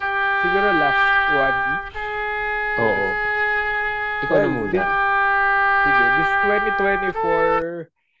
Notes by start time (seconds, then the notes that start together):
0.00 G4
1.94 G#4
4.75 G4
7.13 A4